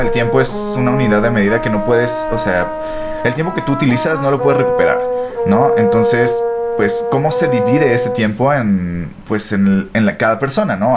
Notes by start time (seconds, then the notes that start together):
0.00 A#3
0.50 G#3
1.45 D#4
3.40 E4
3.90 D#4
4.10 C#4
4.37 B3
5.33 A#3
7.27 B3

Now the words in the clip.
El tiempo es una unidad de medida que no puedes, o sea, el tiempo que tú utilizas no lo puedes recuperar, ¿no? Entonces, pues, ¿cómo se divide ese tiempo en, pues, en, en la, cada persona, ¿no?